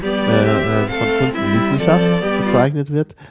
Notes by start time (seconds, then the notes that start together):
0.00 G3 B3 G4 D5
0.45 C4 E5
0.66 B3
0.88 A3 A4 F5
1.33 G3 E4 E5
1.78 F3 A4 D5
2.19 G3 B3 G4
2.44 F4